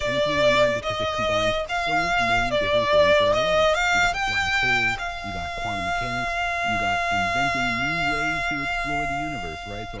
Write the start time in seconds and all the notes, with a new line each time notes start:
0.00 D5
0.82 D#5
1.68 F5
2.50 D5
3.32 D#5
3.74 F5
4.13 G5
4.98 F5